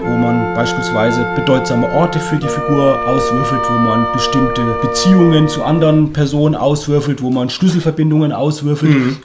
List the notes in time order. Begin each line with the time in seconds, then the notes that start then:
0.00 F3 F4 A4 F5
2.41 A#3 A#4 D5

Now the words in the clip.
wo man beispielsweise bedeutsame Orte für die Figur auswürfelt, wo man bestimmte Beziehungen zu anderen Personen auswürfelt, wo man Schlüsselverbindungen auswürfelt.